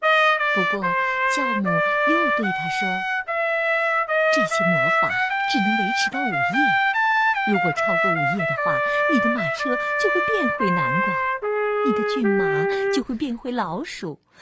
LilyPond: \new Staff \with { instrumentName = "trumpet" } { \time 4/4 \tempo 4 = 147 dis''4 d''4 c''2 | d''2 fis''2 | e''2 dis''4 e''4~ | e''8 fis''8 g''2 fis''8 f''8 |
g''4 a''4 g''8 f''8 e''4 | f''8 e''8 d''2 e''8 d''8~ | d''2 c''2 | gis'2 g'2 | }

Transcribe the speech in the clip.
不过教母又对他说：“这些魔法只能维持到午夜，如果超过午夜的话，你的马车就会变回南瓜，你的骏马就会变回老鼠，